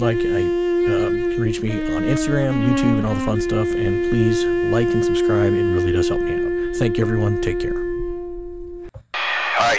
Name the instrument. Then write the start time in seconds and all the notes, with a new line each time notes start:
viola
0.00 F4
1.67 D#4
2.48 C#4
3.08 C4
3.33 F4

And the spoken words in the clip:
like. I um, can reach me on Instagram, YouTube, and all the fun stuff. And please like and subscribe. It really does help me out. Thank you, everyone. Take care. Right,